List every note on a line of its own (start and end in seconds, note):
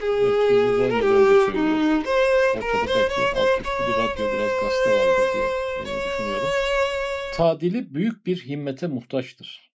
0.00 0.90 G#4
0.90 1.01 A#4
1.01 1.53 G4
1.54 2.04 D#4
2.04 2.57 C5
2.61 2.87 A#4
2.87 3.09 C5
3.09 3.34 C#5
3.34 3.60 C5
3.64 4.16 C#5
4.16 5.85 C5
5.85 7.41 C#5